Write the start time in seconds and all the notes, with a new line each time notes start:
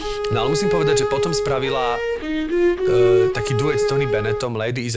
0.00 G#4
1.64 A#4
2.21 D#4
2.49 F4
2.77 F#4
3.34 G#4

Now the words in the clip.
No ale musím povedať, že potom spravila uh, taký duet s Tony Bennettom, Lady is